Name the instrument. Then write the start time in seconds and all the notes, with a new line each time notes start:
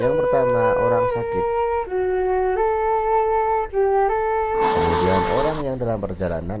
flute
0.00 B4
1.11 A#4
1.86 F#4
2.56 A4
3.72 G4
4.08 A4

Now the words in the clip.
yang pertama orang sakit Kemudian orang yang dalam perjalanan